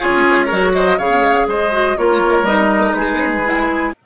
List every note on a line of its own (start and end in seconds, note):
0.00 0.51 C#4
0.00 0.49 F4
0.00 0.45 G#4
0.00 0.73 C#5
0.45 0.98 F#3
0.45 0.98 F#4
0.45 0.70 A#4
0.74 0.97 C5
0.74 0.98 D#5
0.97 1.47 C#3
0.97 1.71 G#4
0.97 1.46 C#5
0.97 1.47 F5
1.47 1.96 G#3
1.47 1.97 C5
1.47 1.97 D#5
1.71 1.96 F#4
1.97 2.42 A#3
1.97 2.45 F4
1.97 2.96 A#4
1.97 2.45 C#5
2.42 2.92 G3
2.42 3.44 D#4
2.42 2.93 D#5
2.93 3.93 G#3
2.93 3.94 G#4
2.93 3.91 B4
3.44 3.93 E4